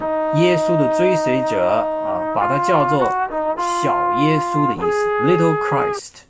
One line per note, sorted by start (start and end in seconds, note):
0.00 2.40 D#4
2.40 2.99 F4
2.99 3.29 F#4
3.30 3.56 D#4
3.56 4.76 F4
4.81 5.99 G#4